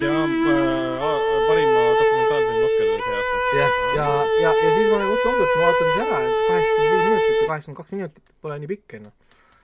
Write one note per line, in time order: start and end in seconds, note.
0.00 0.99 E4
0.99 2.99 A4
2.99 3.99 B4
4.03 4.99 A4
4.99 5.99 B4
6.00 7.50 A4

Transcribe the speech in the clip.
ja äh, parima dokumentaalfilm Oscarile see aasta. jah, ja, ja, ja, ja siis ma nagu mõtlesin, olgu, et ma vaatan siis ära, et kaheksakümmend viis minutit või kaheksakümmend kaks minutit, pole nii pikk, on ju.